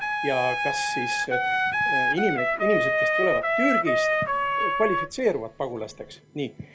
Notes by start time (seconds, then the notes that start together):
0.00 G#5
1.30 F#5
1.72 G#5
2.16 F#5
2.37 E5
2.59 D#5
3.42 E5
3.85 D#5
4.26 C#5